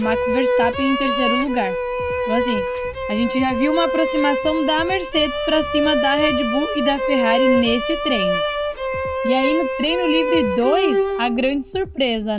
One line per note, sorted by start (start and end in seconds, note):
0.00 0.73 B4
0.73 1.46 C#5
1.46 2.93 B4
2.93 5.12 C5
5.12 6.94 D5
6.96 7.64 C5
7.64 8.74 D5
8.76 9.86 C5
9.87 10.60 B4
10.62 11.35 G4